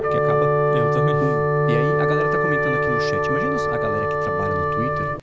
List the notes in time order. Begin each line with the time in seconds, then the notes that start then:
0.00 D3 F#4 A4 D5